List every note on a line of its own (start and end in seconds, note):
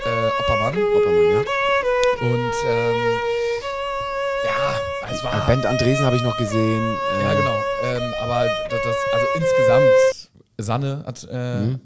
0.00 0.72 C#5
0.74 1.46 G#4
1.46 1.82 C#5
1.82 2.16 B4
2.16 3.60 A#4
3.61 5.05 C#5
5.07 6.50 D#5
6.50 7.95 C#5
7.96 8.68 D#5
8.68 9.40 C#5
9.40 10.12 C5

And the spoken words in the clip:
äh, Oppermann Oppermann, ja. und ähm, ja, es war Bent Andresen habe ich noch gesehen. Äh, ja, genau. Ähm, aber das, das, also insgesamt, Sanne hat äh, Mhm.